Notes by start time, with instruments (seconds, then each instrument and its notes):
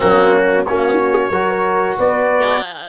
0.00 tuba F#3, trombone A#3, horn C#4, trumpet F#4
0.66 tuba A#3, trombone C#4, horn F#4, trumpet C#5
1.30 tuba F#3, trombone F#4, horn A#4
1.97 tuba B3, horn B4, trumpet D5